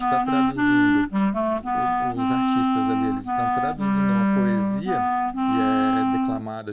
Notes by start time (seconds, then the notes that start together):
0.00 B3
0.25 C4
0.55 D4
1.09 G3
1.33 A3
1.63 B3
2.14 C4
3.23 B3
3.75 G3
4.84 B3
5.33 C4